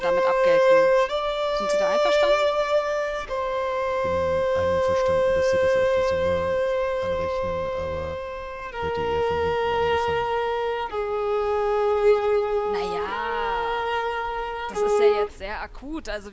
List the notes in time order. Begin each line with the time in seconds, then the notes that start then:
0.00 C5
1.09 D5
3.28 C5
8.72 A#4
10.89 G#4
13.10 A#4
14.73 G#4